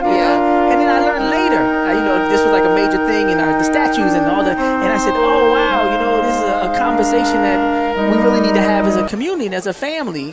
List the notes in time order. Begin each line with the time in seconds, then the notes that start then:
0.00 D4 F4 A#4 F5
1.14 D#4 G5
2.27 D#3
3.39 D#4
3.98 D4
4.56 C4 C5
5.14 A#3
5.69 G#3 F5
6.80 D4 A#4
7.94 G3 D#4 D#5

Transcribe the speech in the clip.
You Yeah. know. And then I learned later, uh, you know, this was like a major thing, and uh, the statues and all the. And I said, oh wow, you know, this is a, a conversation that we really need to have as a community and as a family.